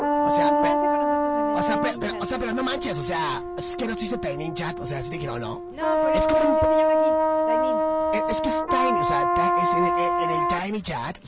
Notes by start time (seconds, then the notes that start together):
0.00 D4
1.93 F4
5.80 D#4
8.67 F4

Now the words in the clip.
O sea, sumarse con nosotros en el O sea, Tainin pero, o sea, pero no manches, o sea, es que no existe Tiny Chat, o sea, sí te dijeron, no. no, pero es como así se llama aquí, Tainin. Es, es que es Tiny, o sea, es en el, en el Tiny Chat, o